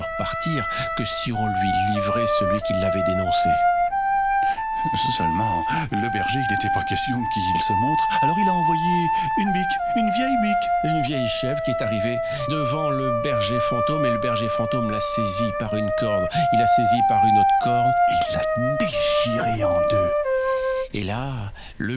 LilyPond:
\new Staff \with { instrumentName = "flute" } { \time 4/4 \tempo 4 = 92 e''2 fis''4 d''4 | e''4 f''4 g''4 a''4~ | a''4 g''2 a''4~ | a''2~ a''8 g''8 f''4~ |
f''4 e''2 d''4~ | d''1 | dis''4 f''4 g''4 f''4 | dis''4 d''8 dis''16 f''16 d''4 c''4 | }